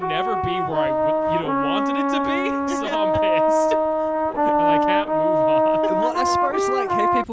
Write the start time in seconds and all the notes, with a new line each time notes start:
0.00 F#4
0.71 D#4
1.45 C#4
2.89 D#4
4.35 D4
5.05 D#4
6.13 F4
6.52 G4
6.88 F4